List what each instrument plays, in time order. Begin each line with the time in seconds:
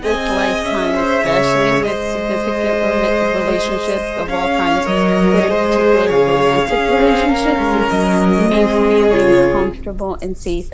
0.00 cello C4, viola G#4, violin D#5 G#5
0.62 cello C#4, violin E5
0.94 violin C5
1.23 cello C#3, violin C#5
1.82 cello G#3, violin C5 D#5
4.27 cello C#4, violin C#5 F5
4.85 cello F#3, viola A#4, violin D#5
5.45 cello G#3, viola G#4, violin C5
6.07 cello C#3, violin C#5 F5
6.67 cello C#4, viola C#4, violin G#4
7.01 cello C4
7.27 cello A#3, violin A#4
7.58 cello G#3
7.90 cello F#3, violin D#5
8.49 cello G#3, viola C4, violin G#4
9.09 cello C#3, viola F4, violin C#5